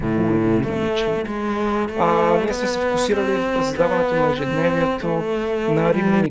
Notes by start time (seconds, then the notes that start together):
0.01 A2
0.63 A3
1.27 G#3
1.88 A3
2.48 B3
3.12 C4
3.76 B3
4.37 C4
5.00 A3
5.93 G3